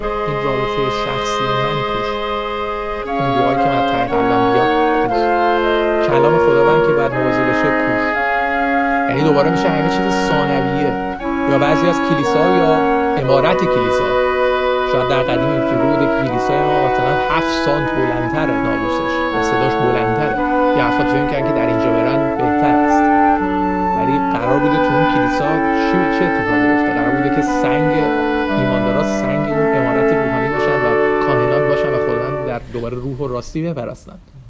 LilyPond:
<<
  \new Staff \with { instrumentName = "flute" } { \time 4/4 \tempo 4 = 59 dis''2. f''4 | fis''4 f''8 dis''8 cis''4 dis''4 | f''4 fis''2 gis''4 | fis''4 dis''2 e''4 |
fis''4 gis''2 fis''4~ | fis''4 e''4 fis''8 g''8 a''4 | g''2 fis''2 | e''2 d''2 | }
  \new Staff \with { instrumentName = "oboe" } { \time 4/4 c''2. cis''8 c''8 | cis''4 c''4 ais'4 gis'4~ | gis'4 ais'2 cis''4~ | cis''4 b'2~ b'8 ais'8 |
b'2 cis''2 | b'4 a'2. | b'4 a'2 b'4~ | b'4 a'2. | }
  \new Staff \with { instrumentName = "clarinet" } { \time 4/4 gis'1 | cis'8 dis'8 f'2 dis'4 | cis'2. e'4 | cis'4 fis'2 e'4 |
fis'4 e'2. | d'4 e'4 d'4. cis'8 | d'4 e'4 d'2~ | d'4 cis'4 fis'2 | }
  \new Staff \with { instrumentName = "bassoon" } { \time 4/4 gis2. cis'4 | ais4 a4 ais4 c'4 | cis'4 fis2 cis'4 | ais4 b2 cis'4 |
dis'4 e'8 dis'8 cis'8 b8 a4 | b4 cis'4 d'4 fis4 | b4 cis'4 d'8 cis'8 b8 a8 | g4 a4 d2 | }
>>